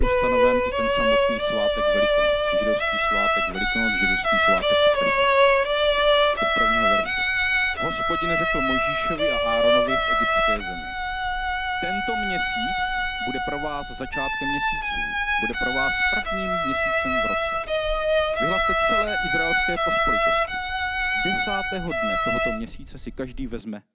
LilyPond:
\new Staff \with { instrumentName = "violin" } { \time 4/4 \tempo 4 = 85 b'4 cis''4 d''2 | e''4 fis''4 e''8 d''8 cis''4 | d''4 e''4 fis''4 e''4~ | e''4 d''4 e''4 fis''4~ |
fis''1 | a''4 gis''4 fis''4 e''4~ | e''4 dis''4 e''4 fis''4 | e''4 fis''2 e''4 | }